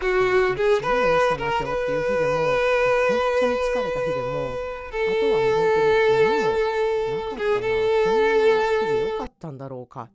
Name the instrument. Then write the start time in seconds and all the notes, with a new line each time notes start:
violin
0.01 F#4
0.56 G#4
0.83 B4
1.38 A#4
1.65 B4
4.91 A4
7.37 G#4
7.61 A4